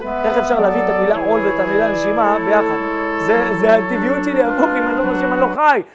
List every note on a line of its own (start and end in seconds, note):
0.00 0.56 G#3
0.00 1.11 B3
0.00 0.56 B4
0.00 0.58 E5
0.56 1.12 F#3
0.56 1.13 A4
0.56 1.13 D5
1.11 2.24 E3
1.11 3.89 E4
1.11 2.22 G#4
1.11 1.69 C#5
1.70 2.23 D5
2.22 2.79 A3
2.22 4.44 A4
2.22 4.45 C#5
2.79 3.33 G#3
3.33 4.44 F#3
3.90 5.56 D4
4.44 5.00 G#3
4.44 5.01 F4
4.44 5.56 B4
5.01 5.56 F#3
5.01 5.56 F#4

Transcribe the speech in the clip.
איך אפשר להביא את המילה עול ואת המילה נשימה ביחד? זה, זה הטבעיות שלי, הפוך, אם אני לא נושם, אני לא חי.